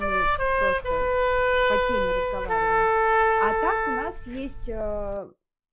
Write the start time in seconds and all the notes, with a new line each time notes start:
0.00 D5
0.38 C5
0.84 B4
2.48 A4